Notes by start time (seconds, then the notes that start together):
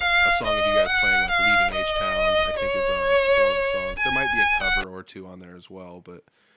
0.00 F5
0.44 D#5
0.85 F#5
1.28 F5
1.72 D#5
2.56 C#5
3.96 G#5
4.60 F#5